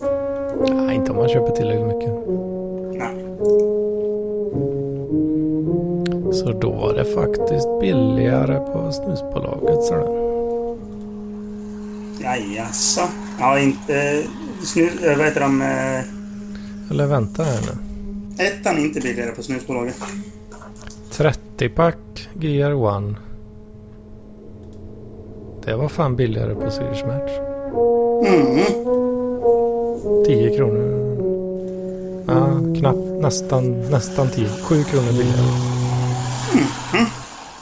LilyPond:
\new Staff \with { instrumentName = "tuba" } { \time 4/4 \tempo 4 = 53 cis'8 c'8 ais4 fis4 gis4 | cis8 dis8 f8 fis8 gis8 ais8 c'8 cis'8~ | cis'8 ais4 gis2~ gis8~ | gis1~ |
gis1~ | gis2.~ gis8 cis'8~ | cis'8 ais4 b8 ais8 gis4 fis8~ | fis8 e8 fis2 b,4 | }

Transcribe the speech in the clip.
Ja, inte om man köper tillräckligt mycket. Nej. Så då var det faktiskt billigare på snusbolaget. Så den. Jajaså. Ja, inte... Snu, eh, vad heter de? eh, Eller vänta här nu. Ettan är inte billigare på snusbolaget. 30-pack GR1. Det var fan billigare på Swedish Match. Mm. 10 kronor. Ja, knappt nästan, nästan 10. 7 kronor billigare. Mhm.